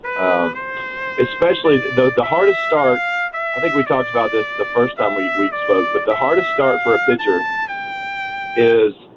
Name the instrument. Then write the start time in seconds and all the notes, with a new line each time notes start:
trumpet
0.03 B4
0.54 C5
1.64 D5
2.22 E5
2.76 F5
3.33 E5
3.85 D5
4.96 E5
5.51 D5
6.09 E5
6.61 F5
7.18 A5
7.68 G5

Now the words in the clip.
Um, especially the the hardest start. I think we talked about this the first time we we spoke, but the hardest start for a pitcher is